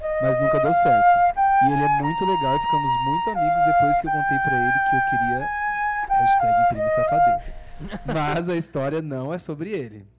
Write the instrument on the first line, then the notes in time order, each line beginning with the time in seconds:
flute
0.00 D#5
0.64 F5
1.36 G5
1.68 G#5
2.02 A#5
3.34 F5
4.05 G5
5.38 G#5
6.08 G5
6.39 F5
6.74 D#5
7.07 F5